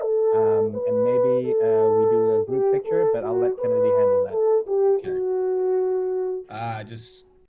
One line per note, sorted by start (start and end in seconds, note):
0.00 0.71 A4
0.73 1.44 B4
1.44 2.47 A4
2.47 2.83 G4
2.84 3.20 A4
3.21 3.56 F#4
3.57 4.29 B4
4.30 4.66 A4
4.67 5.02 G4
5.03 6.45 F#4